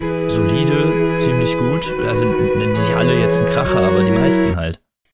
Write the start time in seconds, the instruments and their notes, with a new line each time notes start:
0.00 cello E3, viola E4, violin G#4 B4
1.82 cello D#3, viola F#4, violin B4
2.73 cello E3, viola G#4, violin C#5
3.64 cello F#3, viola F#4, violin A#4
4.08 viola E4